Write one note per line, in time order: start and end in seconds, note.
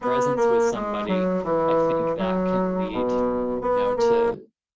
0.01 0.36 B3
0.36 0.72 A#3
0.74 1.07 G#3
1.07 1.43 F#3
1.43 2.16 E3
2.18 2.90 F#3
2.91 3.61 B2
3.61 3.96 B3
3.96 4.32 A#3